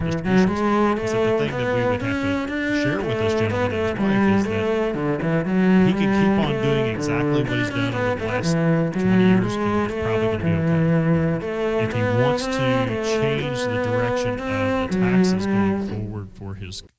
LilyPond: \new Staff \with { instrumentName = "cello" } { \time 4/4 \tempo 4 = 121 e8 fis8 gis4 a4 b4 | cis'4 d'4 a4 b8 a8 | g4 a4 d8 e8 fis4 | g4 a4 d4 d'8 cis'8 |
b8 a16 b16 e4 fis4 gis4 | a4 e2 a4 | b4 c'4 a4 b4~ | b4 c'4 fis4 g4 | }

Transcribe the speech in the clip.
distributions. I said, the thing that we would have to share with this gentleman and his wife is that he can keep on doing exactly what he's done over the last 20 years, and he's probably going to be okay. Mm-hmm if he wants to change the direction of the taxes going forward for his